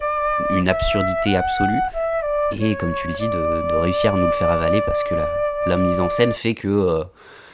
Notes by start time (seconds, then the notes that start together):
0.00 D5
0.67 E5
1.25 F#5
1.93 E5
2.21 D5
2.59 C#5
3.18 D5